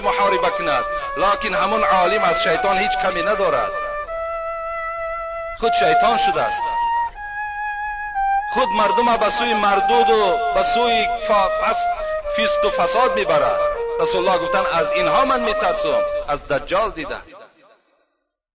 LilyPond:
\new Staff \with { instrumentName = "flute" } { \time 4/4 \tempo 4 = 118 b'4 d''4 cis''4 d''4 | e''4 fis''4 d''2 | e''2. f''4 | g''8 gis''8 ais''4 gis''2 |
g''8 gis''8 ais''4 gis''4 g''4 | f''2 dis''4 f''8 dis''8 | d''4 c''4 d''4 ais'4 | c''4 d''4 dis''4 d''4 | }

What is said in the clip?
محاربه کند. لکن همون عالم از شیطان هیچ کمی ندارد. خود شیطان شده است. خود مردم به سوی مردود و به سوی فسق و فساد می‌برد رسول الله گفتن از اینها من میترسم. از دجال دیده